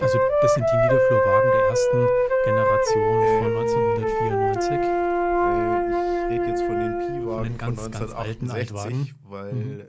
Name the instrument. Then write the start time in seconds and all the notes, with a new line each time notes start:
flute
0.00 C5
0.29 D5
0.60 E5
0.89 C5
1.71 B4
2.29 C5
2.86 A4
3.42 A#4
4.01 A4
4.29 G4
4.55 F4